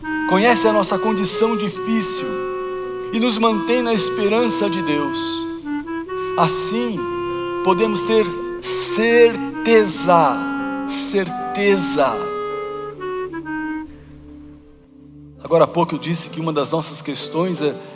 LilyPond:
\new Staff \with { instrumentName = "clarinet" } { \time 4/4 \tempo 4 = 139 dis'4 e'4 fis'4 gis'4 | fis'1 | e'4 fis'4 e'2~ | e'4 d'8 e'8 fis'2 |
f'1 | fis'8 f'8 dis'8 cis'8 dis'4 cis'4~ | cis'2 b4 cis'4 | gis'2 fis'8. e'16 dis'4 | }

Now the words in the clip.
conhece a nossa condição difícil e nos mantém na esperança de Deus. Assim, podemos ter certeza, certeza Agora há pouco eu disse que uma das nossas questões é,